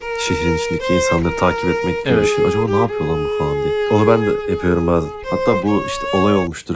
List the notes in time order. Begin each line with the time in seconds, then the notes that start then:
0.00 A#4
0.79 C5
1.23 A#4
2.07 G#4
2.67 G4
2.88 G#4
5.23 C5
5.67 C#5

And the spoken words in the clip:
şehrin içindeki insanları takip etmek gibi Evet. bir şey. Acaba ne yapıyor lan bu falan diye. Onu ben de yapıyorum bazen. Hatta bu işte olay olmuştu.